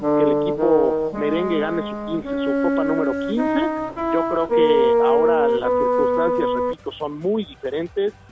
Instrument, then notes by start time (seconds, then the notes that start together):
bassoon
0.00 D3
0.56 D#3
1.12 G#3
2.23 C#4
3.36 D#4
3.96 E4
4.48 A#3
5.61 B3